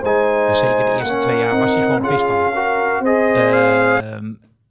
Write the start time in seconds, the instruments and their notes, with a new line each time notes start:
0.00 tuba G#3, trombone D#4, horn C5, trumpet G#5
0.99 tuba A#3, horn A#4, trumpet F#5
1.05 trombone C#4
1.50 tuba C4, trombone D#4
2.00 tuba C#4, trombone F4, horn G#4, trumpet F5
2.54 trombone F#4, horn A#4
3.00 tuba C4, trombone G#4, horn C5, trumpet D#5
3.52 trumpet F5